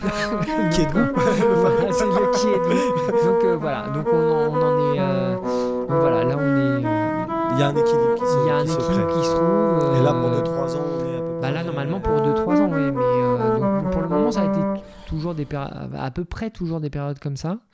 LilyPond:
\new Staff \with { instrumentName = "bassoon" } { \time 4/4 \tempo 4 = 130 gis4 dis'4 cis'8 b8 ais4 | b2~ b8. ais4 gis16~ | gis8. ais4 b4 fis4 b,16~ | b,8. e4 cis'4 dis'4 e'16~ |
e'8. ais4 b4 e4~ e16~ | e1~ | e2 a4 d'8 cis'8 | b4 a8 g8 fis8 d8 g4 | }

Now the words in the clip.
Donc, Qui êtes-vous euh, voilà, c'est le qui êtes-vous. Donc euh, voilà, donc on en, on en est. euh, donc voilà, là on est. euh, Il y a un équilibre qui se il y a un qui équilibre qui se trouve. Et là, pour euh, 2-3 ans, on est à peu près. bah là, normalement, pour 2-3 ans, ouais. Mais donc, pour le moment, ça a été toujours des à peu près toujours des périodes comme ça.